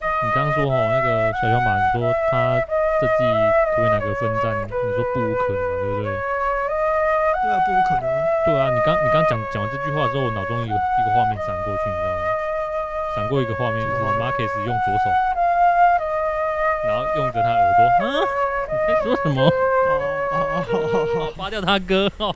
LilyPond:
\new Staff \with { instrumentName = "flute" } { \time 4/4 \tempo 4 = 90 dis''4 e''4 fis''4 e''4 | dis''4 e''8 dis''8 cis''4 b'4~ | b'4 cis''4 dis''4 fis''4 | e''4 dis''4 cis''2 |
fis''4 dis''2. | cis''2 fis''4 f''4 | dis''2 f''4 cis''4 | dis''8 cis''8 c''4 cis''4 ais'4 | }